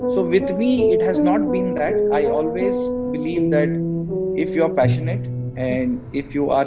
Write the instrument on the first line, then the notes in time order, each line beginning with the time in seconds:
tuba
0.00 B3
0.39 C#4
0.77 A3
1.13 D4
1.46 B3
1.88 G#3
2.24 A#3
2.59 B3
3.34 E3
4.08 F#3
4.83 B2